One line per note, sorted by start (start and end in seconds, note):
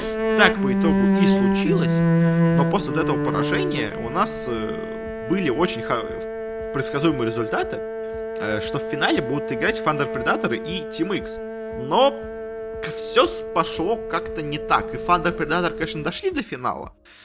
0.00 0.55 A3
0.55 1.65 G3
1.65 2.76 E3
2.77 3.88 D3
3.90 16.11 A3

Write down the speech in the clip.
Так по итогу и случилось. Но после вот этого поражения у нас э, были очень предсказуемые результаты, э, что в финале будут играть Thunder Predator и Team X. Но все пошло как-то не так. И Thunder Predator, конечно, дошли до финала.